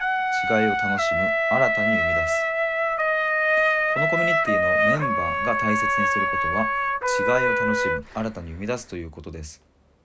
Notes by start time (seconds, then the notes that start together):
0.00 F#5
0.98 E5
2.98 D#5
3.95 E5
4.45 D#5
5.00 C#5
7.01 B4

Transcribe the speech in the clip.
違いを楽しむ新たに生み出すこのコミュニティのメンバーが大切にすることは違いを楽しむ新たに生み出すということです。